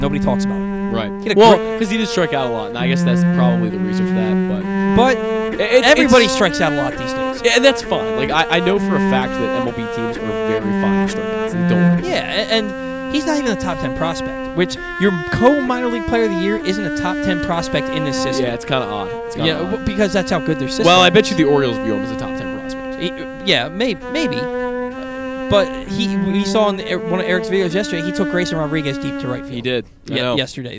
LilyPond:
\new Staff \with { instrumentName = "cello" } { \time 4/4 \tempo 4 = 65 g4. a8 ais4 f4 | fis4 g8 a8 ais8 c'8 d'8 c'8 | ais8 a8 ais8 g8 c'8 ais8 a8 g8 | a8 f8 c'2. |
f'4 e'4 d'4 c'4 | ais4 c'2.~ | c'2 b4 c'4 | g4 a4 d'4 cis'4 | }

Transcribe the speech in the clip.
Nobody talks about him. Right. He had a Well, because he did strike out a lot, and I guess that's probably the reason for that. But But It- everybody it's- strikes out a lot these days. And that's fine. Like I, I know for a fact that MLB teams are very fine with strikeouts. They don't really. Yeah, a- and he's not even a top 10 prospect, which your co-minor league player of the year isn't a top 10 prospect in this system. Yeah, it's kind of odd. It's kind yeah, w- because that's how good their system Well, I is. bet you the Orioles view him as a top ten prospect. He, uh, yeah, may, maybe. But he, we saw in the, one of Eric's videos yesterday. He took Grayson Rodriguez deep to right field. He did. Yeah, yesterday.